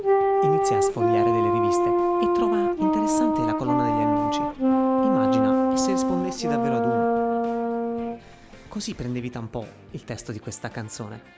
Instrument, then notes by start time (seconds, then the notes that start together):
saxophone
0.00 G4
0.93 F4
2.74 D#4
3.61 D4
4.55 C4
6.36 A#3